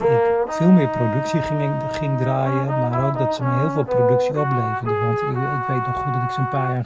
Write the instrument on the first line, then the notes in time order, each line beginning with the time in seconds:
trombone
0.00 A#3
0.47 D#4
2.43 C#4
2.67 D#4
2.91 E4
3.15 D#4
3.39 C#4
3.86 B3
4.35 F#4
4.85 G#4
5.34 F#4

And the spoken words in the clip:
ik veel meer productie ging, ging draaien, maar ook dat ze mij heel veel productie opleverden. Want ik, ik weet nog goed dat ik ze een paar jaar